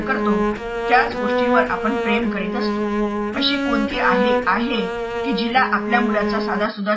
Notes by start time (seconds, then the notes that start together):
0.00 G#3
0.56 A#3
1.13 B3
1.67 A#3
2.24 G#3
3.33 C#4
3.92 B3
4.42 A#3
5.55 G#3